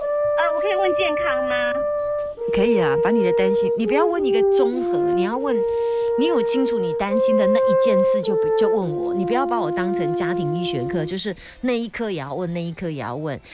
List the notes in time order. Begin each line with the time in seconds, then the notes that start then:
0.00 D5
2.37 A#4
3.82 G#4
4.13 G4
4.71 F4
5.32 A#4
7.08 C5
8.22 A4
8.82 F4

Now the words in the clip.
呃，我可以问健康吗？可以啊，把你的担心，你不要问一个综合，你要问。你有清楚你担心的那一件事，就不就问我，你不要把我当成家庭医学科，就是那一科也要问，那一科也要问。